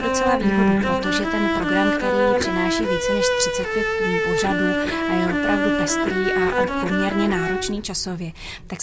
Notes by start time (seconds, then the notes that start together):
0.00 C4
0.41 G3
0.82 C4
1.02 D4
1.23 E4
1.63 D4
2.00 B3
2.43 E4
2.83 B4
3.64 A4
4.47 D4
4.89 E4
5.30 D4
5.88 E4
6.10 F#4
6.50 B3
6.67 C#4
6.89 D4
7.10 E4
7.31 F#4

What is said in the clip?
docela výhodu, protože ten program, který přináší více než 35 pořadů a je opravdu pestrý a poměrně náročný časově, tak